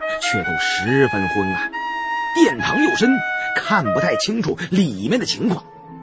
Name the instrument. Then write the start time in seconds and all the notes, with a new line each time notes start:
trumpet
0.00 D#5
0.21 F5
0.43 F#5
0.85 G#5
1.72 A#5
2.58 G#5
3.00 F#5
3.64 E5
3.84 D#5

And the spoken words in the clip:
却都十分昏暗，殿堂又深，看不太清楚里面的情况。